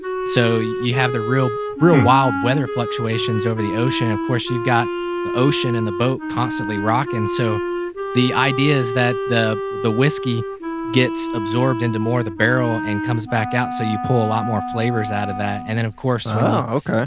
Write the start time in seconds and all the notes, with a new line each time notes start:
0.00 F#4
0.89 G#4
1.76 C#4
2.64 G#4
3.09 F#4
3.53 E4
4.44 F4
6.17 D#4
7.03 F4
7.94 G4
10.59 E4
12.35 D#4
13.24 B3